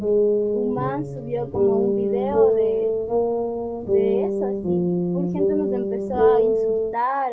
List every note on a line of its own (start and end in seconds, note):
0.00 0.76 G#3
0.76 1.53 C#3
1.53 2.31 G3
2.32 3.08 A3
3.08 3.85 A#3
3.86 4.63 G3
4.63 5.36 F3
5.36 6.13 G3
6.16 6.93 A3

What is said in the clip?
Un man subió como un video de, de eso, así. Full nos empezó a insultar,